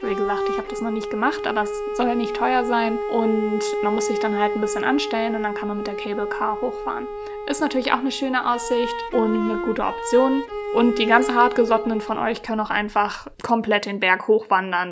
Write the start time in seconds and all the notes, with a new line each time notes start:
0.00 G4
0.66 G#4
8.51 A#4
9.12 F4
9.83 A#4
10.47 G#4